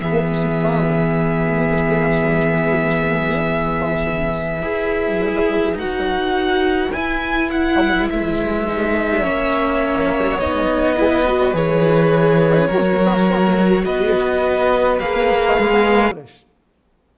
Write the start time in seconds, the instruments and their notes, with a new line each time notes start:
0.00 cello E3, viola B3, violin G#4 E5
4.62 cello E4, viola G#4, violin B4
5.72 cello D#4, viola F#4, violin F#5
6.91 cello E4, viola E4, violin G#5
7.50 violin F#5
8.09 cello G#3, violin E5
8.66 viola D#4
9.22 cello A#3, viola C#4, violin C#5
10.38 cello B3, viola D#4, violin D#5
10.96 viola E4, violin B4
11.25 viola F#4
11.53 cello E3, viola G#4, violin C#5
12.67 cello F#3, viola F#4, violin A#4
13.85 cello B3, violin B4 D#5
14.99 cello A#3, viola G#4, violin F5
15.58 cello G#3